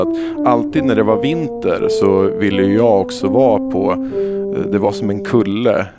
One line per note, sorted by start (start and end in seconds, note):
0.00 0.34 E4
0.34 0.70 D4
0.74 1.06 C4
1.06 1.78 A#3
1.78 2.50 A3
2.50 3.20 B3
3.20 4.09 C4
4.10 5.52 G3